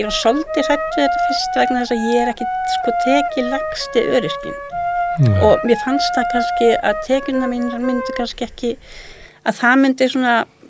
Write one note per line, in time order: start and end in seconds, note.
0.00 0.21 D#5
0.21 0.45 C#5
0.46 0.91 D#5
0.91 1.38 F5
1.38 1.85 F#5
1.86 2.33 G#5
2.37 2.82 F#5
2.82 3.29 F5
3.29 3.76 D#5
3.78 4.71 C#5
4.71 5.18 F5
5.19 5.64 D#5
5.64 5.88 G#5
5.88 6.82 F5
6.82 7.06 D#5
7.09 7.30 C#5
7.30 7.54 C5
7.55 7.79 C#5
7.81 8.29 C5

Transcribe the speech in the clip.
Ég var svolítið hrætt við þetta fyrst vegna þess að ég er ekki sko tekið legsti öryrkin. Nei. Og mér fannst það kannski að tekjuna mínar myndu kannski ekki að það myndi svona,